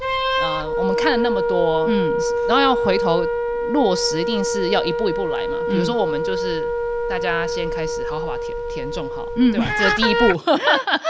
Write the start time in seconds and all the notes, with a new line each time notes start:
0.00 C5
0.64 A#4
9.67 G#4
10.01 A#4